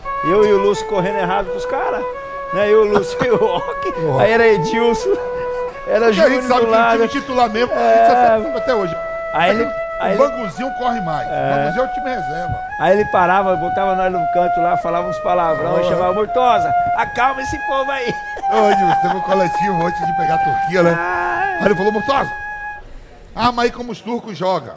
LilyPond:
\new Staff \with { instrumentName = "flute" } { \time 4/4 \tempo 4 = 84 cis''8 b'8 a'4 b'4 cis''4 | b'4 cis''8 b'8 a'4 b'4 | cis''2.~ cis''8. e''16~ | e''2~ e''8. fis''4~ fis''16~ |
fis''4.~ fis''16 gis''4 fis''4 f''16~ | f''8. dis''2 f''4 gis''16~ | gis''4.~ gis''16 g''4 gis''4~ gis''16 | g''4 gis''2. | }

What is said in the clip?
Eu e o Lúcio correndo errado pros caras. Né? Eu, o Lúcio e o Rock. Aí era Edilson, era Porque a gente Júnior sabe do que o time titular mesmo, a É. gente até, até hoje. Aí ele- aí o ele- Banguzinho corre mais. O Banguzinho é o time reserva. Aí ele parava, botava nós no canto lá, falava uns palavrão e chamava Mortosa, acalma esse povo aí. Hoje, você um coletivo antes de pegar a Turquia, né? Ai. Aí ele falou, Mortosa, arma aí como os turcos jogam.